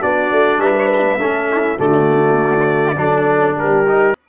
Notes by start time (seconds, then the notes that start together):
0.00 B3 D4 F#4 D5
0.31 A3
0.58 G3 B4 E5
1.18 A3 C#4 A4
1.52 E4
1.77 D3 A3 F#4 D5
2.96 F#3 D4 A4
3.57 G3 G4 A#4
3.88 D#4